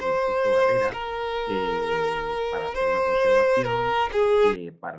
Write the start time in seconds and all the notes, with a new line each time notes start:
0.00 C5
0.93 A#4
2.74 C5
3.64 A#4
4.12 G#4